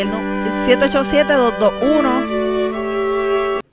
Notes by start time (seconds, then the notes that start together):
0.00 G3 D4 B4 G5
0.90 B4 D5
1.81 A3 E4 E5
2.27 F#4 D5
2.71 G4 C#5 E5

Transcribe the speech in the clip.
El nu- 787-221.